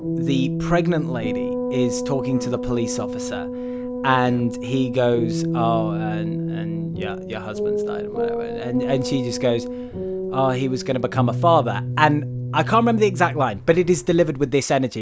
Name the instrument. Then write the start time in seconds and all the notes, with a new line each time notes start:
tuba
0.00 E3
1.22 B3
5.14 E3
6.94 F#3
7.53 G#3
8.14 A#3
8.73 B3
9.93 F#3
11.13 B2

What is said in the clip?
the pregnant lady is talking to the police officer, and he goes, "Oh, and and yeah, your husband's died and whatever," and and she just goes, "Oh, he was going to become a father," and I can't remember the exact line, but it is delivered with this energy.